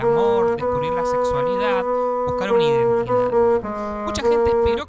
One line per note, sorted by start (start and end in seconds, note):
0.00 0.58 A#3
0.58 2.46 B3
2.48 3.05 A#3
3.06 3.30 B3
3.30 3.59 A#3
3.62 4.20 G#3
4.21 4.79 A#3